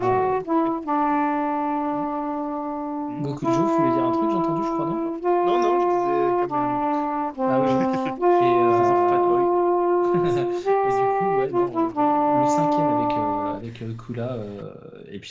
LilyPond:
\new Staff \with { instrumentName = "saxophone" } { \time 4/4 \tempo 4 = 141 fis'4 e'4 d'2~ | d'1 | e'1~ | e'16 f'2. d'8.~ |
d'4~ d'16 c'2 f'8.~ | f'1~ | f'4 g'2 f'8 e'8 | d'1 | }